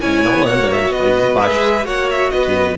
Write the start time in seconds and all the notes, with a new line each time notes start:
0.00 C#4 E4 C#5 G#5
0.24 B3
0.46 A#3 F#4 F#5
0.71 E5
0.90 B3 B4 D#5
1.39 A#3 G#4 E5
1.50 G#3
1.83 A#3 F#4 C#5 F#5
2.10 E5
2.30 B3 B4 D#5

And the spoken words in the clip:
é, na Holanda, né, nos Países Baixos. Que